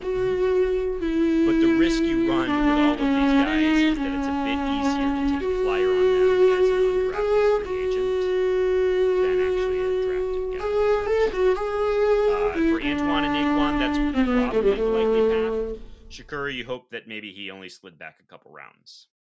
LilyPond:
\new Staff \with { instrumentName = "viola" } { \time 4/4 \tempo 4 = 122 fis'2 e'2~ | e'4 d'4 cis'4 dis'4 | cis'2. fis'4~ | fis'2~ fis'8 gis'4 fis'8~ |
fis'1~ | fis'4. gis'4 a'8 fis'8 gis'8~ | gis'4. e'8 d'2~ | d'8. c'16 b8 a16 g16 a2 | }